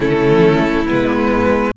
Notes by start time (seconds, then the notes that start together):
0.00 A3 C#4 E4 A4
0.86 G#3 B3 B4